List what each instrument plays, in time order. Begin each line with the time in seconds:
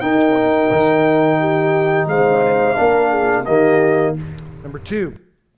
0.00 trombone D#4, tuba D#4, horn A#4, trumpet G5
0.71 tuba D#3
1.39 horn G4
2.06 tuba G#3, horn C5, trumpet F5
2.75 tuba A#3, trombone D4, horn A#4
3.09 horn G#4
3.45 tuba D#3, trombone A#3, horn G4, trumpet D#5